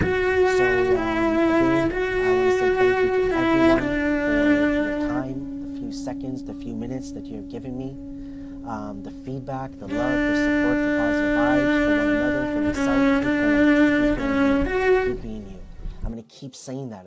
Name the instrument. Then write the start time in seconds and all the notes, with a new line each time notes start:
cello
0.02 F#4
0.95 E4
1.90 F#4
3.30 E4
3.79 D4
5.19 C#4
9.91 D4
12.75 C#4
13.23 D4
14.18 C#4
14.65 F#4